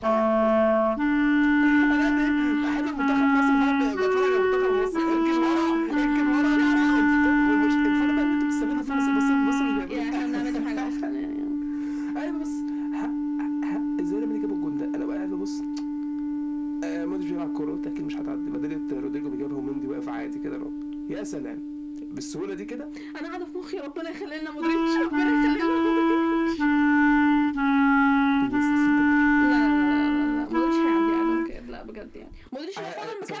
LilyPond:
\new Staff \with { instrumentName = "clarinet" } { \time 4/4 \tempo 4 = 61 a4 d'2 cis'4 | fis'4 e'4 d'2~ | d'4 cis'4 d'2~ | d'1~ |
d'1~ | d'1~ | d'4 e'8 d'8 e'4 d'4 | cis'4 d'2 e'4 | }